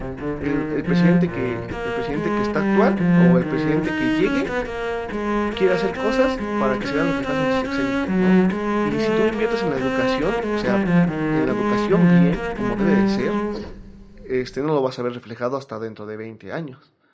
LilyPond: \new Staff \with { instrumentName = "cello" } { \time 4/4 \tempo 4 = 141 c8 d8 dis4 f4 ais,4 | ais4 gis4 g4 f4 | dis4 dis'4 cis'8 b8 ais4 | gis4 ais4 c'4 gis4 |
cis'4 c'4 cis'4 fis4 | gis4 a4 ais4 c'4 | ais8 gis8 g8 f8 dis4 gis4 | f4 ais8 gis8 g4 gis4 | }